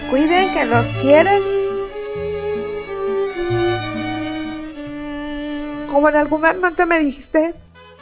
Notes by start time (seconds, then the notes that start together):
0.00 D4
0.94 G4
1.90 G#4
2.86 G4
3.34 F4
3.80 D#4
4.74 D4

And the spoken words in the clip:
cuiden, que los quieran. Como en algún momento me dijiste,